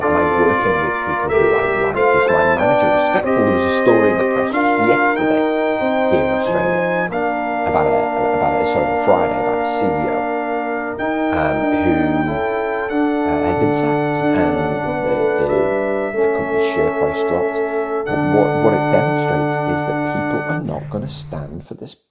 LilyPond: <<
  \new Staff \with { instrumentName = "trumpet" } { \time 4/4 \tempo 4 = 93 d''2 e''4 f''8 a''8 | g''4 dis''2 f''4 | g''2 gis''4 f''4~ | f''1~ |
f''4 g''2. | fis''1 | e''1 | fis''1 | }
  \new Staff \with { instrumentName = "horn" } { \time 4/4 a'4 ais'2 c''4 | d''4 c''2 ais'4~ | ais'4 c''2 ais'4~ | ais'1~ |
ais'2. a'4~ | a'2. b'4~ | b'4 a'2.~ | a'1 | }
  \new Staff \with { instrumentName = "trombone" } { \time 4/4 f'2 g'4 f'8 e'8 | d'4 g'4 gis'8 g'8 f'4 | dis'2. d'4~ | d'1~ |
d'4 dis'2 e'4 | d'1~ | d'4 cis'2. | d'1 | }
  \new Staff \with { instrumentName = "tuba" } { \time 4/4 d'8 c'8 ais4 a8 g8 a4 | b4 c'2 d'4 | dis'4 c'4 f4 ais4~ | ais1~ |
ais4 dis'4 d'4 cis'4 | d'4 d4 d'8 cis'8 b8 a8 | g4 a2. | d1 | }
>>